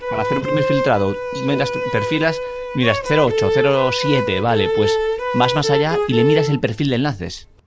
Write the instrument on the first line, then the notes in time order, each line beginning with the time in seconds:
violin
0.00 B4
0.42 C5
0.93 B4
2.80 C#5
3.03 B4
3.29 A4
3.73 B4
4.48 A4
5.18 B4
5.62 A4
5.89 G#4
6.11 A4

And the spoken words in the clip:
Para hacer un primer filtrado, miras, perfilas, miras 08, 07, vale, pues vas más allá y le miras el perfil de enlaces.